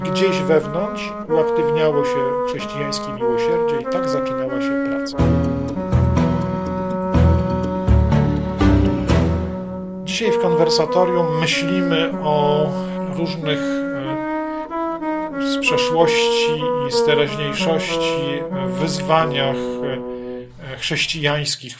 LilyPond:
\new Staff \with { instrumentName = "bassoon" } { \time 4/4 \tempo 4 = 94 fis4 gis4 ais4 b4 | gis4 ais4 c'4 cis'4 | cis4 fis2.~ | fis1 |
ais4 b4 cis'4 fis4~ | fis4 cis'4 dis'4 e'8 dis'8 | cis'8 b8 ais4 b8 ais8 gis8 fis8 | e4 fis4 b,2 | }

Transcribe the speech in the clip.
gdzieś wewnątrz uaktywniało się chrześcijańskie miłosierdzie i tak zaczynała się praca. Dzisiaj w konwersatorium myślimy o różnych e, z przeszłości i z teraźniejszości wyzwaniach e, chrześcijańskich